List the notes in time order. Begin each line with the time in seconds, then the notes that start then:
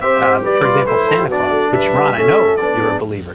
0.00 C4 G4 C5 E5
0.43 G3 B4 D5
0.62 F4
0.86 A3 E4 C5
1.06 A4
1.18 G4
1.27 B3 D4 F#4 D5
1.49 A3
1.72 G3 B4 E5
2.15 A3 C#4 A4
2.56 B3 D4 D5
2.80 G#4